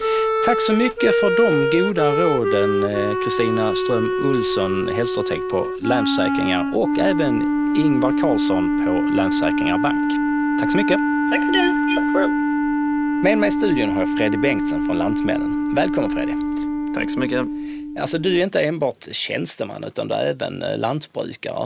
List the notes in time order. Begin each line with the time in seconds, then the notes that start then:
0.00 A4
0.96 A#4
1.94 A4
2.41 G4
2.90 F#4
5.80 C#4
6.78 D4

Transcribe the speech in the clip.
Tack så mycket för de goda råden eh, Kristina Ström Olsson, hälsotek på Länsförsäkringar och även Ingvar Karlsson på Länsförsäkringar Bank. Tack så mycket! Tack för det! Tack själv! Med mig i studion har jag Freddy Bengtsson från Lantmännen. Välkommen Freddy! Tack så mycket! Alltså du är inte enbart tjänsteman utan du är även eh, lantbrukare.